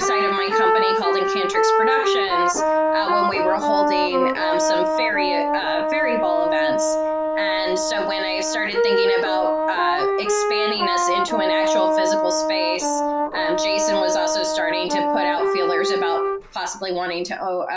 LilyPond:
\new Staff \with { instrumentName = "trombone" } { \time 4/4 \tempo 4 = 117 g'4 a'4 g'4 a'4 | g'8 f'8 dis'4 f'8 dis'8 d'4 | c'8 dis'4. d'4 dis'4~ | dis'1~ |
dis'4 ais'4 dis'4 f'8 g'8 | gis'4 f'4 dis'2~ | dis'4 d'4 dis'2~ | dis'4 d'4 g'2 | }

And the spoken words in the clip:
side of my company called Encantrix Productions uh, when we were holding um, some fairy, uh, fairy ball events. And so when I started thinking about uh, expanding us into an actual physical space, um, Jason was also starting to put out feelers about possibly wanting to o-